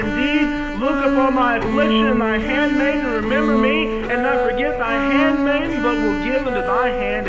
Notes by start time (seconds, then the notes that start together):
0.01 D4
0.80 C#4
1.63 A3
2.42 D4
3.24 A3
4.05 B3
4.84 C#4
5.68 D4
6.45 B3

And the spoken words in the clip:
indeed look upon my affliction and thy handmaiden and remember me and not forget thy handmaiden, but will give unto thy hand